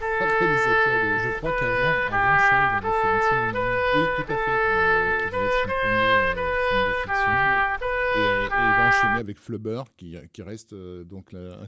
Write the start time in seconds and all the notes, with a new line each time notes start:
0.00 A4
1.44 B4
2.10 G4
2.83 A4
3.53 B4
4.27 A4
5.32 B4
5.67 C5
6.36 B4
7.07 G4
7.81 B4
8.49 G4